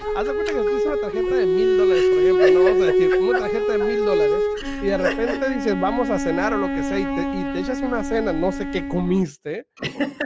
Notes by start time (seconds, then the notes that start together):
0.00 G#4
1.13 F#4
3.42 G#4
4.62 C#4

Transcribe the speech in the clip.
Haz de cuenta que tienes una tarjeta de mil dólares, por ejemplo, no vamos a decir, una tarjeta de mil dólares, y de repente dices, vamos a cenar o lo que sea, y te, y te echas una cena, no sé qué comiste,